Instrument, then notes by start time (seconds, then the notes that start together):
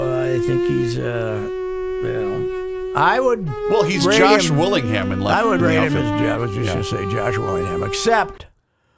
viola
0.00 F4
0.98 F#4
3.47 G#4
3.93 C#4
4.41 B3
5.40 C4
5.89 D4
6.38 G4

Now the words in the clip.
Uh, I think he's, uh, you know, I would. Well, he's rate Josh him- Willingham in left. I would rate him as I was just Yeah. going to say Josh Willingham, except